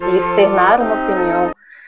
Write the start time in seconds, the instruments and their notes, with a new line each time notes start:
0.00 bassoon F3, clarinet F4, flute A4 C5
0.40 flute D5
0.76 bassoon C4, clarinet D#4, flute G4 D#5
1.15 flute A4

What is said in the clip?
E externar uma opinião